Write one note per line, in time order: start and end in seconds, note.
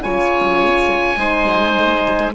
0.00 1.15 C#3
0.00 1.17 F4
0.00 1.19 C#5
0.00 2.32 G#5
1.16 2.31 G#3
1.16 2.32 D#4
1.16 2.32 C5